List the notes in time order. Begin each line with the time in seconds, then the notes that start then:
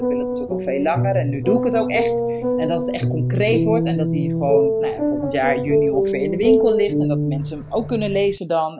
0.00 B3
0.49 F#3
0.95 B2
1.44 B3
1.93 A#3
2.41 B3
3.00 B2
3.51 E3
4.47 A3
4.98 D4
5.19 C#4
5.42 B3
5.68 A3
5.92 G3
6.42 A3
6.88 D3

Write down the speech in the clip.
ik wil het natuurlijk al veel langer. En nu doe ik het ook echt. En dat het echt concreet wordt. En dat die gewoon nou ja, volgend jaar juni ongeveer in de winkel ligt. En dat mensen hem ook kunnen lezen dan.